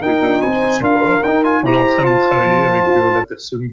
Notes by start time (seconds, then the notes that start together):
0.00 D#4 A#4 G5
0.22 D4
0.41 C4 C5 G#5
0.80 D4 F4 A#4 F5
1.23 D#4 G5
1.43 F4 G#5
1.62 E4 G4 C5 A#5
2.03 F4 A5
2.43 F3
2.86 F4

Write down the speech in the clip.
que les deux autres supports. On est en train d'y travailler avec euh, la personne